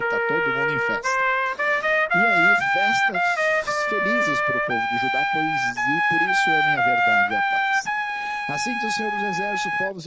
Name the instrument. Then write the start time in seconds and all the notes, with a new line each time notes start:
trumpet
0.00 A#4
1.03 C5
1.58 D5
1.81 D#5
2.09 F5
2.60 G5
3.13 F5
3.36 D#5
3.66 D5
4.69 G5
5.75 G#5
6.28 G5
6.77 F5
7.30 G5
7.85 G#5